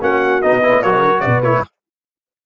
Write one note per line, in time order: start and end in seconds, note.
0.00 0.42 A#3
0.00 0.42 C#4
0.00 0.62 F#4
0.00 0.42 F#5
0.42 0.84 B3
0.42 0.62 D#4
0.42 0.82 D#5
0.62 0.83 E4
0.62 0.81 B4
0.81 1.25 F#3
0.81 1.43 F#4
0.81 1.22 A#4
0.81 1.20 C#5
1.20 1.63 B2
1.20 1.63 B4
1.20 1.40 D5
1.43 1.63 E4
1.43 1.63 C#5